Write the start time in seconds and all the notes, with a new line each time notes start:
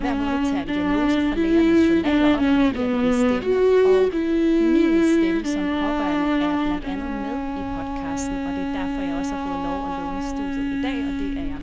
0.00 C#4
0.67 D4
1.35 E4
2.03 D4
2.37 C#4
2.75 B3
3.41 F#4
4.12 E4
5.43 D4
6.83 C#4